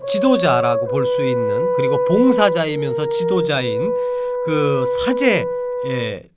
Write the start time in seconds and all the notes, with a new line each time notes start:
0.00 C#5
0.86 B4
2.65 A#4
3.54 B4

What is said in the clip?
지도자라고 볼수 있는 그리고 봉사자이면서 지도자인 그 사제의